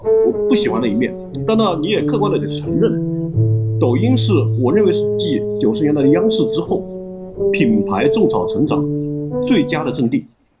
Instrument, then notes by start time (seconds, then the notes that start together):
tuba
0.03 A3
0.32 G#3
0.66 F#3
1.33 C#3
1.97 D3
2.65 E3
3.34 A2
4.66 G#3
5.98 A3
6.67 F#3
7.38 G3
7.98 A3
8.68 D3
9.31 B3